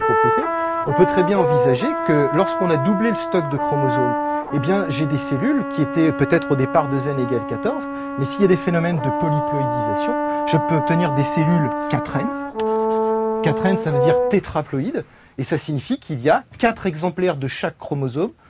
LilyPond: \new Staff \with { instrumentName = "trombone" } { \time 4/4 \tempo 4 = 134 a'4 e'4 d'4 b4 | e'1 | d'2 cis'2~ | cis'1~ |
cis'1 | d'1~ | d'2. cis'4 | a2. b4 | }